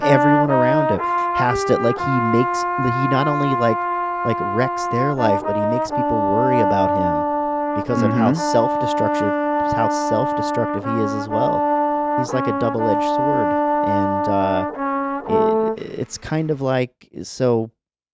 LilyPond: \new Staff \with { instrumentName = "trombone" } { \time 4/4 \tempo 4 = 122 d'4 dis'4 f'4 g'4 | f'1~ | f'2~ f'8 d'8 dis'4 | d'1 |
cis'4 d'2.~ | d'2 cis'4 d'4~ | d'4 cis'4 d'2~ | d'2 cis'4 a4 | }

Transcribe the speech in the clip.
everyone around him has to like he makes he not only like like wrecks their life, but he makes people worry about him because of how Mhm. self destructive how self destructive he is as well. He's like a double edged sword, and uh, it, it's kind of like so.